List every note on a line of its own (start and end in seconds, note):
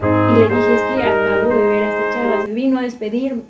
0.00 0.48 G#2
0.00 0.51 C4
0.00 0.48 D#4
0.00 0.49 G#4
0.48 0.97 G#3
0.48 2.46 D#4
0.48 1.00 G#4
0.48 0.96 C5
0.96 1.46 A#4
0.96 1.49 A#4
1.03 1.49 G3
1.49 2.46 G#3
1.49 2.22 G#4
1.49 2.46 C5
2.22 2.46 G4